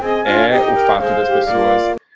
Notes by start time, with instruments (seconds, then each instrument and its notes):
0.00 double bass C4, saxophone G#4, clarinet D#5, flute G#5
0.24 double bass D4, saxophone F4, clarinet F5
0.47 double bass D#4, saxophone G4, clarinet D#5, flute G5
0.73 clarinet A#4
0.98 double bass G#3, saxophone G#4, clarinet C5, flute F5
1.24 saxophone G4
1.45 double bass A#3, saxophone F4, clarinet D5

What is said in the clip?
é o fato das pessoas